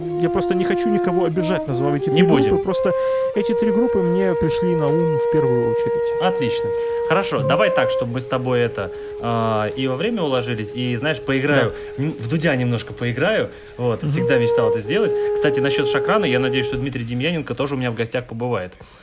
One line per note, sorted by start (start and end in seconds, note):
0.00 1.33 F4
1.33 1.67 D#4
1.69 1.97 F4
1.97 2.65 G4
2.67 3.34 C5
3.34 7.38 A#4
7.40 8.08 C5
8.08 14.15 G#4
14.15 14.82 A#4
14.84 16.86 G#4